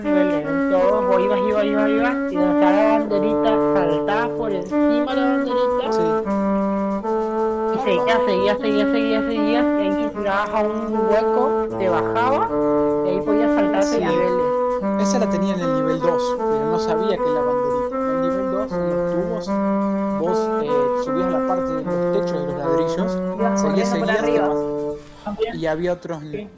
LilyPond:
\new Staff \with { instrumentName = "bassoon" } { \time 4/4 \tempo 4 = 77 d'8 cis'8 b4 cis'4 d'4 | d2 d'8 cis'8 b8 a8 | g4 a4 b4 cis'4 | d'4 gis4 a4 a,4 |
d4 d'4 b4 g4 | c'8 b8 a4 b4 c'4 | f4 g4 a8 b8 c'4 | f4 e8 fis8 g4 d4 | }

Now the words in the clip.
niveles, en todos, vos ibas, ibas, ibas, ibas, y donde estaba la banderita, saltabas por encima de la banderita Sí, y Apa. seguías, seguías, seguías, seguías, seguías, y ahí llegabas a un hueco, te bajabas, y ahí podías saltarte Sí. niveles. esa la tenía en el nivel 2, pero no sabía que en la banderita. En el nivel 2, en los tubos, vos eh, subías a la parte de los techos de los ladrillos, ibas seguías, corriendo por seguías, te arriba. También. y había otros, Sí.